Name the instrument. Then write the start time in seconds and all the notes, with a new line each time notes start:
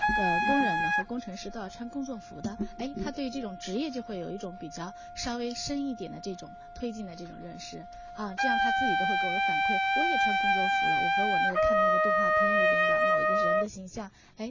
trumpet
0.00 G#5
1.04 F5
8.37 G5
11.54 D#5